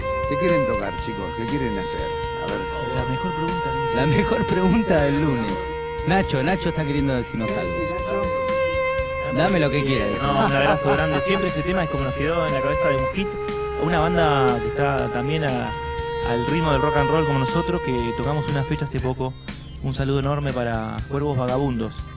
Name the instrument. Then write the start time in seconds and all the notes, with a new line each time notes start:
violin
0.00 C5
0.84 A#4
7.39 C5
9.86 C#5
12.31 C5
13.17 G#4
15.62 A#4